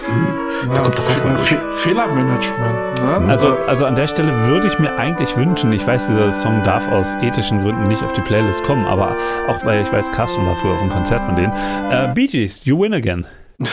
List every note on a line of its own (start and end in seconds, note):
0.00 0.64 C#4
0.00 0.64 E4
0.00 0.33 G#4
0.00 0.65 C#5
0.35 0.67 A#4
0.66 0.94 B3
0.66 1.28 F#4
0.66 1.93 B4
0.66 1.29 D#5
0.94 1.26 A3
1.28 1.94 G#3
1.28 2.55 E4
1.28 1.61 E5
1.61 1.93 D5
1.93 2.26 A3
1.93 3.20 A4
1.93 2.58 C#5
2.26 2.55 G3
2.55 3.19 F#3
2.55 3.20 F#4
2.55 3.19 D5
3.19 3.84 E3
3.19 3.84 G4
3.19 3.51 B4
3.19 3.83 E5
3.55 3.84 C#5
3.84 4.48 D3
3.84 5.12 A4
3.84 5.44 D5
3.84 5.76 F#5
4.50 4.80 D4
4.80 5.11 C4
5.12 5.43 B3
5.12 7.68 D4
5.43 5.75 A3
5.43 5.76 C5
5.76 7.67 G3
5.76 7.68 B4
5.76 8.31 G5
7.68 8.32 C4
7.68 8.31 E4
7.68 8.94 C5
8.31 8.93 A3
8.31 9.60 F4
8.31 8.95 A5
8.93 9.57 A#3
8.93 9.58 D5
8.93 10.22 G5
9.60 10.22 C4
9.60 10.22 E4
9.60 11.50 C5
10.22 10.86 F3
10.22 10.53 F4
10.22 10.86 A5
10.56 10.83 E4
10.83 12.14 G3
10.83 11.15 D4
10.83 11.81 G5
11.17 11.49 C4
11.50 12.14 D4
11.50 12.14 B4
11.81 12.13 F5